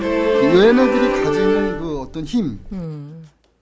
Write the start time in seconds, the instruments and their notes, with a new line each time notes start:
0.00 cello A3, viola E4, violin A4 C5
0.33 viola D4
0.43 viola C4
0.59 cello B3, viola D4, violin G4 B4
0.89 cello C4
1.21 cello D4, violin A4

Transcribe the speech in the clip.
얘네들이 가지는 그 어떤 힘을 음.